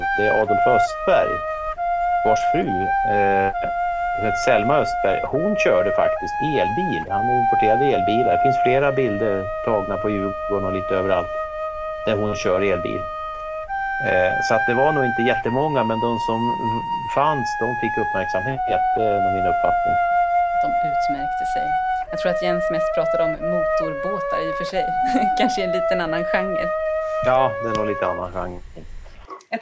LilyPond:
\new Staff \with { instrumentName = "flute" } { \time 4/4 \tempo 4 = 68 g''8 f''8 dis''4 f''4 g''4 | f''2 dis''4 gis''4 | g''4 f''4 dis''2~ | dis''2.~ dis''8 g''8~ |
g''4. ais''2 gis''8~ | gis''4 fis''8 f''2~ f''8 | fis''4 dis''4 e''8 dis''8 cis''4 | fis''4 e''8 dis''4. cis''4 | }